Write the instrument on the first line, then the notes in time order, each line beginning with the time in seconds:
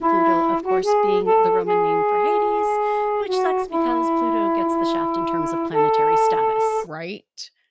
saxophone
0.00 E4
0.62 F#4
0.82 G#4
1.23 A4
1.64 G#4
3.25 F#4
3.67 E4
5.71 A4